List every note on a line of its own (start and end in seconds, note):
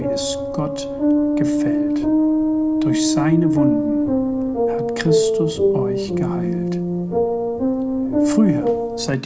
0.00 0.99 C#4
0.99 2.01 D4
2.02 3.55 D#4
3.55 4.06 D4
4.06 4.54 C4
4.54 5.05 A#3
5.05 5.56 A3
5.57 6.08 G3
6.08 7.10 F3
7.11 7.59 A#3
7.59 8.10 C4
8.12 8.62 D4
8.62 9.12 A#3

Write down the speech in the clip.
wie es Gott gefällt. Durch seine Wunden hat Christus euch geheilt. Früher seid